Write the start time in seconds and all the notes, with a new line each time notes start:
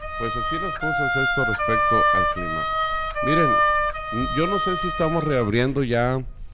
0.00 D#5
0.80 F5
1.58 D5
2.35 D#5
3.14 D5
3.93 D#5